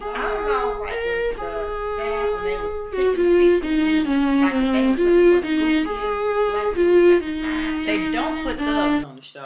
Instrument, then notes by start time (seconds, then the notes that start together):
viola
0.00 G#4
0.90 A#4
1.37 G#4
2.92 F#4
3.16 F4
3.63 D#4
4.05 C#4
4.50 C4
4.97 F4
5.43 D#4
5.85 G#4
6.75 F4
7.21 D#4
8.58 D4